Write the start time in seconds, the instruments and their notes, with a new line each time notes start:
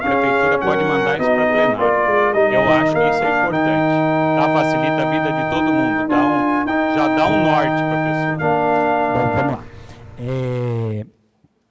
0.00 trombone C#4, tuba C#4, horn G#4, trumpet F5
0.60 tuba F#3, horn A#4, trumpet F#5
1.18 tuba B3, trombone D#4, horn F#4, trumpet D#5
1.49 horn G#4
1.76 tuba A#3, trombone F4, horn A#4, trumpet D5
2.06 tuba G#3
2.33 tuba G3, trombone D#4, trumpet D#5
2.64 tuba D#3
2.93 tuba A#3, trumpet F5
3.22 trombone D4
3.48 tuba D#3, trombone D#4, trumpet G5
5.51 tuba D#4
6.08 tuba D4, trombone F4, trumpet G#5
6.65 tuba D#4, trombone D#4, trumpet G5
7.25 tuba D#3
8.38 tuba A#3, trombone D4, trumpet F5